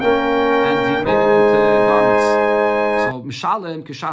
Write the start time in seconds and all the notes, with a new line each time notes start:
0.00 A#3 C#4 A#4 G5
1.04 G#3 D#4 C5 G#5